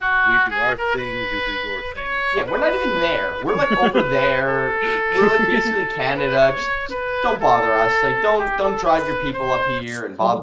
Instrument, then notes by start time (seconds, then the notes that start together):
oboe
0.00 F#4
0.50 G#4
0.78 A#4
0.97 B4
1.95 C#5
2.46 B4
3.47 C#5
3.93 B4
4.46 A4
6.15 B4
6.40 C#5
6.90 B4
7.40 A4
8.38 G4
8.61 A4
8.85 B4
9.33 C5